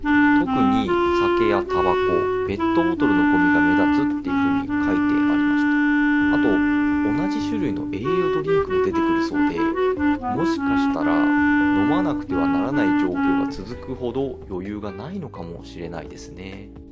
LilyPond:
\new Staff \with { instrumentName = "clarinet" } { \time 4/4 \tempo 4 = 142 d'4 c'4 f'2 | fis'2 e'4 d'4~ | d'2 cis'4 d'4~ | d'1~ |
d'2. fis'4 | g'8 fis'8 e'4 d'8 e'8 fis'8 d'8 | b8 e'8 cis'4 d'2~ | d'4 cis'4 d'4 cis'4 | }